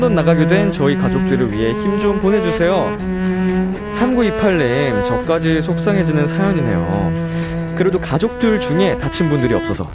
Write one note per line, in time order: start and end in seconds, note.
0.00 0.74 E3
0.74 1.49 F#3
1.50 2.23 G#3
2.23 2.61 A3
2.63 2.98 G#3
2.98 3.73 F#3
3.78 4.12 G#3
4.12 4.50 A3
4.50 5.24 B3
5.24 8.24 E3
8.25 9.00 B3
9.00 9.75 E4